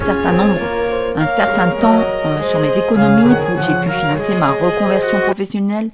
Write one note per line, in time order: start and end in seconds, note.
0.00 0.29 C#4
0.00 1.19 F4
0.00 0.58 G#4
0.00 1.17 C#5
0.32 0.58 C4
0.58 1.47 A#3
0.58 0.88 A#4
0.88 1.18 C5
1.18 2.37 A#4
1.18 2.39 C#5
1.18 1.77 F5
1.50 1.79 G#3
1.77 2.38 F#3
1.77 2.95 D#5
2.37 2.96 G#3
2.37 3.86 G#4
2.37 2.94 C5
2.94 3.25 C#3
2.94 4.73 C#5
2.94 3.25 F5
3.27 3.58 D#3
3.27 3.41 F#5
3.42 3.56 G#5
3.56 3.87 F3
3.56 3.86 F#5
3.86 4.15 F#3
3.86 4.15 A#4
3.86 4.17 F5
4.15 5.33 G#3
4.15 5.03 G#4
4.15 5.33 D#5
4.78 5.33 C5
5.03 5.32 F#4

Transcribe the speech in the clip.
certain nombre, un certain temps euh, sur mes économies, j'ai pu financer ma reconversion professionnelle